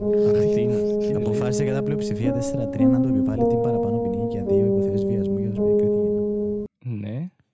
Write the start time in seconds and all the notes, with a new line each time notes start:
0.00 G#3
2.23 C#4
2.78 C4
3.37 A#3
4.45 G3
5.56 G#3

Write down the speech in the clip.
Αχτίνας. αποφάσισε κατά πλειοψηφία 4-3 να το επιβάλλει την παραπάνω ποινή για δύο υποθέσεις βιασμού για τους οποίους κρίθηκε. Ναι.